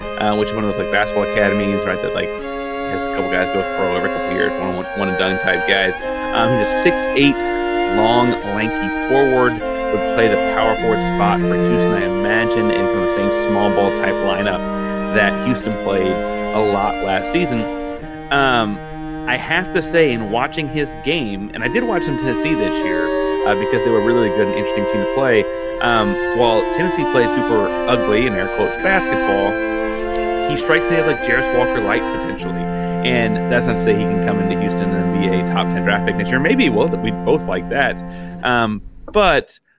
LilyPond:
<<
  \new Staff \with { instrumentName = "violin" } { \time 4/4 \tempo 4 = 50 dis''2 f''2 | g''4 gis''4 f''4 g''4 | f''4. dis''8 d''2 | dis''4 f''2 g''4~ |
g''2 ais''2~ | ais''4. a''2 g''8~ | g''4 f''8 g''4. f''4~ | f''1 | }
  \new Staff \with { instrumentName = "violin" } { \time 4/4 c''2 cis''2~ | cis''4 c''4 ais'2 | c''4 ais'8 a'8 ais'2~ | ais'4 c''4 ais'2~ |
ais'2~ ais'8 dis''8 cis''8 c''8~ | c''2~ c''8 d''4. | c''4. d''8 c''8 ais'8 a'4~ | a'1 | }
  \new Staff \with { instrumentName = "viola" } { \time 4/4 gis'1 | ais'4 dis'4 f'4 dis'4 | c'4 f'2. | dis'2 d'4 dis'4~ |
dis'2 f'8 g'4.~ | g'4. f'2~ f'8 | e'4 f'4 e'4 c'4~ | c'1 | }
  \new Staff \with { instrumentName = "cello" } { \time 4/4 gis2 cis'4 c'4 | ais4 c'4 d'4 dis'4 | a4 f4 ais4 gis4 | g4 gis4 ais4 dis4~ |
dis2 dis'4. e'8~ | e'4. f'8 e'8 d'8 c'8 ais8 | c'8 a4 ais8 c'4 f4~ | f1 | }
>>